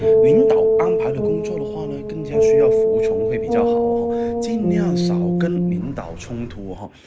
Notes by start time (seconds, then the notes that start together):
0.00 A3
1.16 G#3
2.31 A3
3.47 A#3
4.62 F3